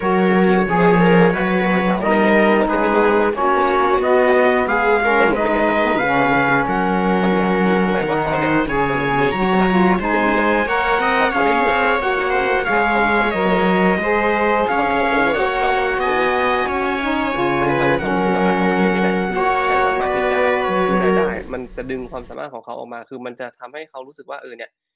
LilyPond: <<
  \new Staff \with { instrumentName = "trumpet" } { \time 4/4 \tempo 4 = 90 cis''2. dis''4 | b'4 cis''4 dis''4 f''4 | dis''4 f''4 fis''2~ | fis''4 gis''4 ais''4 gis''4 |
fis''4 f''4 fis''4 f''4 | dis''2 f''4 fis''4 | gis''2. fis''4~ | fis''2 d''4 cis''4 | }
  \new Staff \with { instrumentName = "viola" } { \time 4/4 ais'4 gis'8 ais'8 b'4 ais'4 | gis'4 fis'2 gis'8 ais'8 | b'2 ais'2~ | ais'8 c''8 cis''2 c''4 |
cis''8 dis''8 cis''4. c''8 cis''4~ | cis''4 c''4 cis''2 | dis''4 cis''4. b'8 ais'4~ | ais'4 cis''4 b'4. ais'8 | }
  \new Staff \with { instrumentName = "saxophone" } { \time 4/4 fis'4 gis'4 fis'4 dis'4~ | dis'4 cis'4 b4. cis'8 | dis'4 cis'2. | dis'4 gis'4 fis'8 f'8 dis'4 |
ais'4 gis'4 fis'4 gis'4 | ais'4 gis'2 fis'4~ | fis'4. dis'8 f'4 cis'4~ | cis'4 fis'2. | }
  \new Staff \with { instrumentName = "cello" } { \time 4/4 fis4 f4 fis4 g4 | gis4 ais4 b4 gis4~ | gis4 cis4 fis2 | dis4 cis4 fis4 gis4 |
ais8 c'8 cis'8 c'8 ais4 gis4 | fis4 gis4 cis'4 ais4 | b4 cis'4 cis4 fis4~ | fis4 ais4 b4 fis4 | }
>>